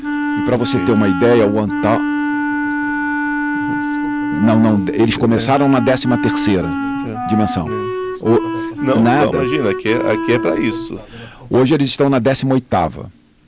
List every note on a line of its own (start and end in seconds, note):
0.00 0.55 D4
0.55 1.63 C#4
1.63 5.45 D4
5.47 6.00 C#4
6.00 6.54 D4
6.55 7.09 C#4
7.09 7.63 B3
7.63 8.17 F#4
8.22 8.73 E4
8.73 8.98 D4
8.98 9.25 E4
9.28 9.82 F#4
9.82 10.91 E4